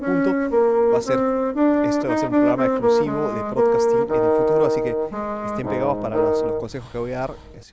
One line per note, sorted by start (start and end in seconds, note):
0.00 0.50 C#4
0.50 1.01 A#3
1.05 1.54 C4
1.54 2.05 D4
2.07 2.30 D#4
2.30 2.56 D4
2.56 2.81 C4
2.81 3.05 A#3
3.05 3.55 G#3
3.55 4.06 A#3
4.08 5.09 D#3
5.10 5.61 G#3
5.63 6.12 G#2
6.12 6.63 D#3